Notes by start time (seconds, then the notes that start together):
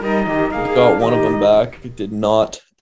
0.00 G3 D#4 A#4 D#5
0.26 D#3 G4
0.51 A#3 G#4 F5
0.76 D4
0.98 D#3 G4 D#5
1.04 D#4